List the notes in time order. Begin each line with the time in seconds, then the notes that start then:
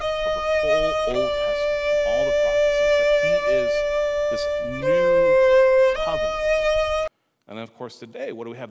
0.00 D#5
1.14 D5
4.82 C5
5.95 D#5